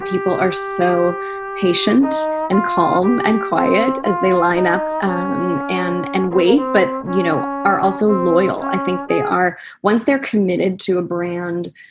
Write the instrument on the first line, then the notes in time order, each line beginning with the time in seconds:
trombone
0.00 G4
2.02 D#4
2.51 F4
3.03 G4
3.53 C4
4.03 F4
4.55 D#4
5.05 C#4
6.32 C4
6.44 A#3
6.55 C4
7.05 C#4
8.05 C4
8.59 C#4
9.08 G#4